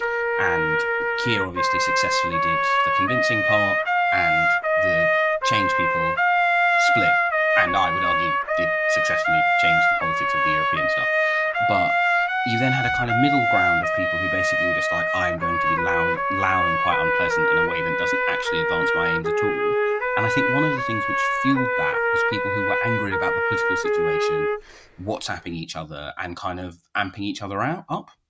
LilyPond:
\new Staff \with { instrumentName = "trumpet" } { \time 4/4 \tempo 4 = 78 ais'2 c''4 cis''4 | dis''4 f''4 dis''4 c''4 | f''4. dis''8 cis''4 dis''4 | f''4 cis''4 dis''4 f''4 |
fis''4 f''4 dis''2 | cis''8 b'8 cis''4 b'8 ais'8 b'4 | ais'4 gis'4 b'4 cis''4 | b'8 ais'8 b'4 ais'4 gis'4 | }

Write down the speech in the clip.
And Keir obviously successfully did the convincing part, and the change people split and I would argue did successfully change the politics of the European stuff. But you then had a kind of middle ground of people who basically were just like, I'm going to be loud, loud and quite unpleasant in a way that doesn't actually advance my aims at all. And I think one of the things which fueled that was people who were angry about the political situation, WhatsApping each other and kind of amping each other out up.